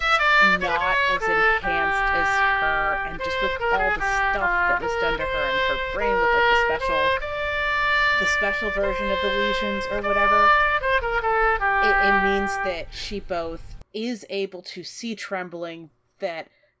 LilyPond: \new Staff \with { instrumentName = "oboe" } { \time 4/4 \tempo 4 = 150 e''8 d''4 cis''16 b'16 cis''4 a'4 | g'1 | c''4 ais'8 gis'8 g'4 f'4 | ais'4 c''2 ais'4~ |
ais'4 c''4 d''2~ | d''2 c''2~ | c''4 d''2 c''8 ais'8 | a'4 g'2. | }